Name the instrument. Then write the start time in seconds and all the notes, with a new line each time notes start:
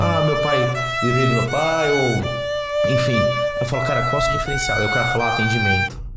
violin
0.00 D5
0.74 E5
1.47 F#5
2.23 D5
3.73 E5
4.45 F#5
5.18 G5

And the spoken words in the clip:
Ah, meu pai, veio do meu pai, ou. Enfim. Eu falo, cara, qual é o diferencial? Aí o cara fala, ah, atendimento.